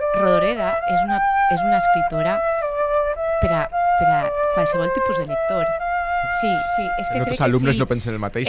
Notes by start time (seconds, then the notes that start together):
0.00 D5
0.55 E5
0.80 F5
1.07 G5
1.56 F5
2.11 E5
2.61 D5
3.15 E5
3.71 F5
4.21 D5
4.72 C5
5.28 E5
5.79 F5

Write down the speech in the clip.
Rodoreda és una, és una escritora per a, per a qualsevol tipus de lector. Sí, sí, és que Els crec nostres que alumnes sí. no pensen el mateix,